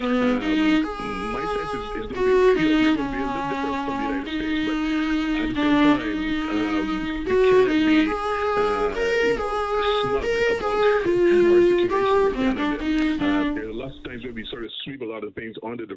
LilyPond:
\new Staff \with { instrumentName = "viola" } { \time 4/4 \tempo 4 = 141 b4 dis'4 gis'2~ | gis'4 fis'4 dis'4 cis'4~ | cis'2 dis'2~ | dis'4 d'4 dis'2~ |
dis'4 fis'4 dis'4 gis'4~ | gis'4 ais'4 gis'2 | ais'4 gis'4 f'2 | g'4 c'8 d'8 dis'4 d'4 | }